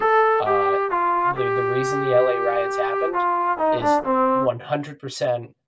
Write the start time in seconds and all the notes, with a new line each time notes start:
0.00 A4
0.46 G4
0.91 F4
1.36 G4
3.13 F4
3.58 D#4
3.80 D4
4.03 C4